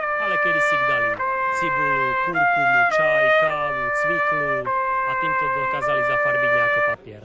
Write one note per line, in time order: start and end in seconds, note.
0.00 1.15 D5
1.18 2.33 C5
2.34 2.91 F5
2.91 3.49 D#5
3.49 4.64 D5
4.65 5.81 C5
5.81 6.94 D5